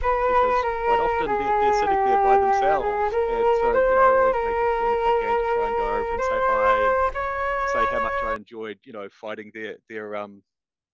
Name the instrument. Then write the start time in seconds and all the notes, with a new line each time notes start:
flute
0.02 B4
0.62 A#4
1.26 G#4
1.85 G4
2.79 G#4
3.12 A#4
3.73 C5
4.32 A#4
6.18 C5
7.13 C#5